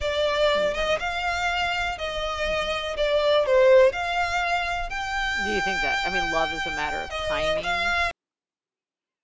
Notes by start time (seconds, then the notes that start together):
0.00 D5
0.74 D#5
0.99 F5
1.98 D#5
2.96 D5
3.46 C5
3.92 F5
4.89 G5
7.10 D#5
7.63 F5